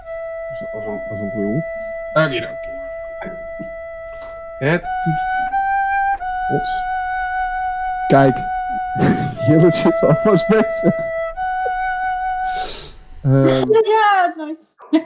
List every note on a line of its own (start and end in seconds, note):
0.00 4.82 E5
4.82 5.49 F#5
5.50 6.17 G5
6.19 9.35 F#5
9.35 11.34 E5
11.34 12.67 F#5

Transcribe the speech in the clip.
Als, als, een, als een lul. Oké, Het toetsen. Hots. Kijk, Jilletje is alvast bezig. Ehm, ja, nice.